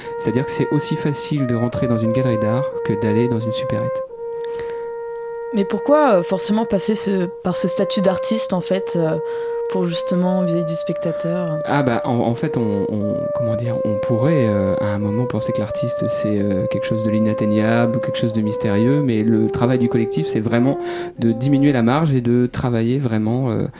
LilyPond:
\new Staff \with { instrumentName = "horn" } { \time 4/4 \tempo 4 = 88 ais'2 dis''8 d''8 c''4 | ais'4 c''4 ais'2~ | ais'2. c''4~ | c''8 ais'2 c''8 d''4~ |
d''2 ais'4 d''4 | c''2 b'8 c''8 d''4 | c''2. b'4 | g'2 f'4 c'4 | }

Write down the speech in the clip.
C'est-à-dire que c'est aussi facile de rentrer dans une galerie d'art que d'aller dans une supérette. Mais pourquoi euh, forcément passer par ce statut d'artiste en fait euh, pour justement vis-à-vis du spectateur? Ah bah en, fait on, comment dire on pourrait euh, à un moment penser que l'artiste c'est quelque chose de l'inatteignable ou quelque chose de mystérieux mais le travail du collectif c'est vraiment de diminuer la marge et de travailler vraiment